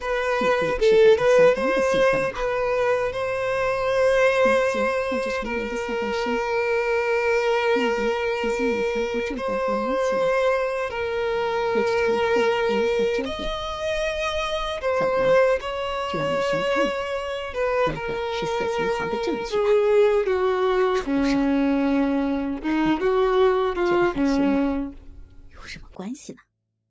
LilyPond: \new Staff \with { instrumentName = "violin" } { \time 4/4 \tempo 4 = 77 b'4 a'8 b'8 c''4 b'4 | c''2. ais'4~ | ais'1 | c''2 ais'2~ |
ais'4 dis''2 c''4 | cis''2~ cis''8 b'8 ais'4~ | ais'4 gis'4 fis'4 cis'4~ | cis'4 dis'8 fis'4 f'8 cis'4 | }